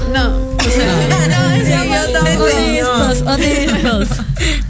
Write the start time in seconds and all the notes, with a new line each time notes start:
0.00 C4
0.67 B3
1.35 C4
2.04 B3
2.36 A3
2.72 B3
3.37 C#4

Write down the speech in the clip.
No. O sea, no, sí, yo tampoco. Honestos, honestos.